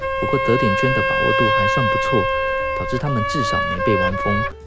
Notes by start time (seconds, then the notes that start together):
0.00 C5
3.04 C#5
3.78 C5
4.11 C#5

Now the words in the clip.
不过得点圈的把握度还算不错，导致他们至少没被玩疯。